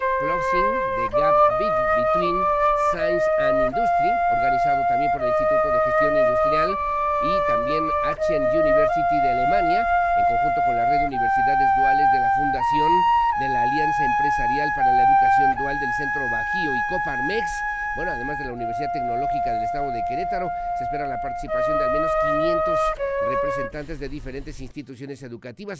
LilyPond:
\new Staff \with { instrumentName = "flute" } { \time 4/4 \tempo 4 = 81 c''4. d''8 dis''4 d''4 | dis''4 f''2 dis''4~ | dis''4 d''2 dis''4 | f''2. g''4~ |
g''4 ais''4 gis''2 | g''4 gis''2.~ | gis''4 f''2.~ | f''4 dis''2 cis''4 | }